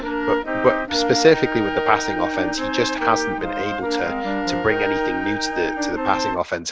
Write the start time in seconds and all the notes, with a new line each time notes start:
0.00 A#3 D4 A#4
0.42 C4 D#4 G4 D#5
0.85 A#3 D4 A#4 F5
1.30 D#4 G5
1.72 D#3
2.15 D#4
2.34 D4
2.56 C4 C5 G#5
2.98 A#3 G4 G5
3.36 G#3 C5 F5
3.80 A#3 D4 A#4
4.03 G#3 C4
4.23 G3 D4
4.44 F3
4.67 D#3 D#4 G5
5.50 D#4
5.75 D4
5.95 C4 C5 A5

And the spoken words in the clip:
But but specifically with the passing offense he just hasn't been able to to bring anything new to the to the passing offense.